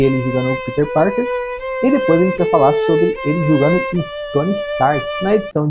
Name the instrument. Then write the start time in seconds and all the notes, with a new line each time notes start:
violin
0.01 C5
0.82 B4
1.59 C5
2.37 A4
3.15 C5
3.95 D5